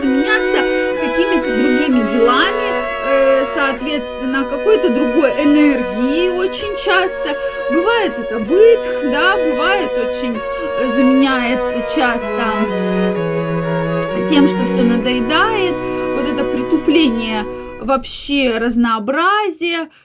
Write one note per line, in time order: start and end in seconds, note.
0.00 0.94 D#4
0.00 0.96 F#4
0.00 1.92 B4
0.00 0.95 F#5
0.95 1.44 E4
0.95 1.40 E4
0.95 1.42 G#5
1.40 1.90 D#4
1.40 1.87 F#4
1.40 1.88 F#5
1.90 2.37 C#4
1.90 2.81 G#4
1.90 3.78 C#5
1.90 3.78 E5
2.38 2.83 B3
2.81 3.77 A#3
2.81 12.19 F#4
3.78 6.59 B3
3.78 6.59 B4
3.78 6.57 D#5
6.57 8.45 A#3
6.57 8.45 C#5
6.57 8.47 C#5
8.45 10.33 B3
8.45 10.33 B4
8.45 10.34 D#5
10.33 11.28 A#3
10.33 11.27 C#5
11.27 11.73 B3
11.27 13.62 B4
11.27 12.20 D#5
11.73 12.20 A#3
12.20 12.67 G#3
12.20 14.09 G#4
12.20 12.67 E5
12.68 13.14 F#3
12.68 13.14 D#5
13.14 14.09 E3
13.14 14.55 C#5
13.63 13.85 A#4
13.85 14.07 G#4
14.07 15.02 F#3
14.07 14.56 F#4
14.07 15.01 A#4
14.56 15.03 C#4
14.56 17.85 B4
15.02 17.83 B2
15.02 17.84 D#4
15.02 17.84 F#4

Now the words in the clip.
заменяться какими-то другими делами, э, соответственно, какой-то другой энергией очень часто. Бывает это быт, да, бывает очень э, заменяется часто тем, что все надоедает, вот это притупление вообще разнообразие,